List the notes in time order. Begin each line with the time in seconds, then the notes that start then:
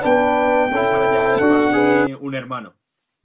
0.00 B3 D4 B4 G5
0.71 C#4 E4 A4
1.37 D4 F#4 F#5
1.73 G#4 B4